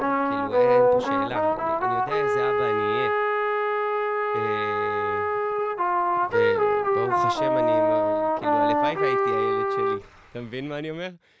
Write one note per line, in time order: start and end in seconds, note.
0.00 0.50 C#4
0.50 1.03 B3
1.04 1.30 C#4
1.33 1.57 D#4
1.57 1.80 E4
1.80 2.07 F#4
2.10 5.77 G#4
5.77 6.30 F4
6.31 6.58 A#4
6.58 6.84 G#4
6.84 7.09 G4
7.09 7.36 F4
7.36 8.41 D#4
8.41 8.94 D4
8.95 10.00 G4